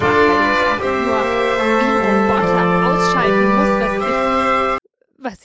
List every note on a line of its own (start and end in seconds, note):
0.00 0.80 D4
0.00 0.77 F4
0.00 0.39 A4
0.00 0.80 D5
0.42 0.81 B4
0.77 1.20 C4
0.77 1.57 G4
0.77 3.20 C5
0.77 2.40 E5
1.20 1.58 A#3
1.58 1.98 A3
1.58 3.19 A4
1.99 2.39 G3
2.40 3.20 F3
2.40 4.00 D5
3.20 4.01 G3
3.20 4.78 G4
3.20 4.00 B4
4.00 4.78 C4
4.00 4.78 C5
4.00 4.78 E5